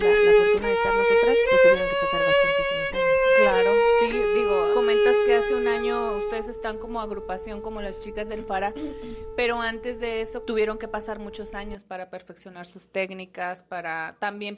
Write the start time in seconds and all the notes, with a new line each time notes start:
0.00 G#4
0.62 A#4
1.45 C5
1.75 C#5
2.93 C5
3.51 A#4
4.11 G#4
6.46 A4